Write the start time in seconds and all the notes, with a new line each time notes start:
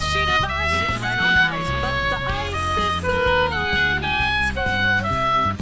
0.00 D#5
0.48 E5
1.02 F#5
1.50 C#5
2.52 D#5
3.03 B4
3.50 F#5
4.02 G#5
4.55 F#5
5.03 E5